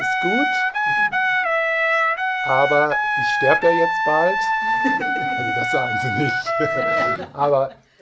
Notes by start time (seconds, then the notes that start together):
0.00 F#5
0.73 G#5
1.11 F#5
1.44 E5
2.17 F#5
2.89 G#5
3.61 A5
5.00 F#5
6.45 E5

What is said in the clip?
ist gut, aber ich sterbe ja jetzt bald. Also das sagen sie nicht. Aber